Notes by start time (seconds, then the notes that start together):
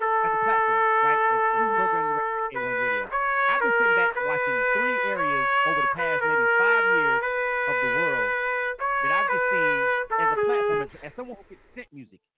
0.00 A4
2.54 B4
3.11 C#5
3.60 A#4
4.15 B4
5.16 C#5
5.97 B4
6.21 A#4
7.21 B4
8.79 C#5
9.28 B4
10.10 A4
10.36 G#4